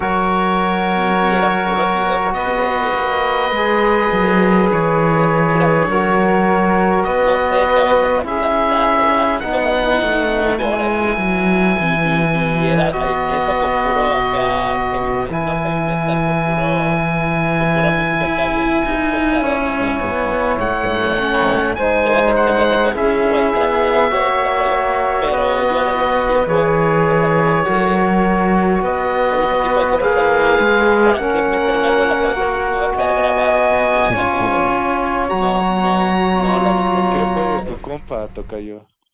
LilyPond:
<<
  \new Staff \with { instrumentName = "oboe" } { \time 4/4 \tempo 4 = 51 cis''2 dis''2 | cis''2 dis''4 e''4 | fis''4 gis''2 dis''4~ | dis''4 gis''2.~ |
gis''4. fis''4 gis''8 fis''8 e''8~ | e''4. dis''4 cis''4.~ | cis''8 dis''4 f''4 fis''4. | gis''2 ais''2 | }
  \new Staff \with { instrumentName = "flute" } { \time 4/4 ais'2 b'2~ | b'4 ais'4 b'4 gis'4 | b'1~ | b'1~ |
b'8 cis''2 c''4 gis'8~ | gis'8 cis''4 b'2 ais'8~ | ais'8 b'2 ais'4. | dis''4 cis''2. | }
  \new Staff \with { instrumentName = "trombone" } { \time 4/4 fis'2. gis'4~ | gis'4 fis'2 e'4 | dis'4 e'2 fis'4~ | fis'4 e'2.~ |
e'2 cis'8 dis'4 e'8~ | e'8 fis'2 gis'4 fis'8~ | fis'4. gis'4 cis'4 fis'8~ | fis'4 f'4 fis'4 f'4 | }
  \new Staff \with { instrumentName = "cello" } { \time 4/4 fis2 b8 ais8 gis8 fis8 | e4 fis4 b4 cis'4 | b8 a8 gis8 fis8 e4 b4 | b,4 e2~ e8 e'8 |
dis'8 cis'8 b8 a4 gis4 cis'8 | b8 ais4 b4 e4 fis8~ | fis8 b4 ais8 gis8 ais4. | b4 cis'4 fis2 | }
>>